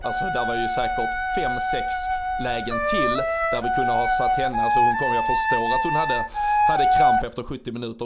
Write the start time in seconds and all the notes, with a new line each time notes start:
0.01 F#5
2.69 D5
3.14 E5
3.60 F#5
4.52 G#5
4.93 A5
6.34 G#5
6.75 F#5